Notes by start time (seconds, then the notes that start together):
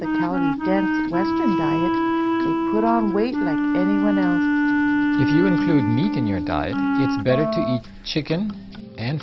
0.00 D#4
0.28 C#4
0.56 D#4
1.10 E4
3.30 D4
6.68 C#4
7.25 A3